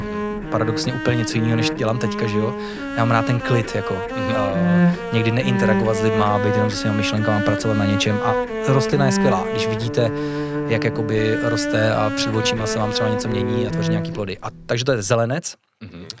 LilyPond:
\new Staff \with { instrumentName = "cello" } { \time 4/4 \tempo 4 = 136 gis4 dis4 dis'4 dis4 | gis2~ gis16 cis'4. c'16~ | c'16 ais4 c'4 f4 ais8.~ | ais16 g4 a4 b4 cis'8.~ |
cis'16 d'4 cis'4 b4 a8.~ | a16 g4 a4 d4.~ d16~ | d4~ d16 d'4.~ d'16 cis'4 | b8 a8 b4 b,4 e4 | }